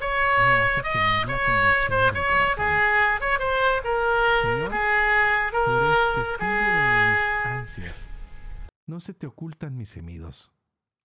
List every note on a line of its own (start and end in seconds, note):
0.00 0.83 C#5
0.83 1.26 D#5
1.27 1.90 C#5
1.90 2.11 C5
2.14 2.56 C#5
2.56 3.20 G#4
3.20 3.38 C#5
3.38 3.81 C5
3.84 4.69 A#4
4.71 5.52 G#4
5.52 6.37 A#4
6.39 7.67 G#4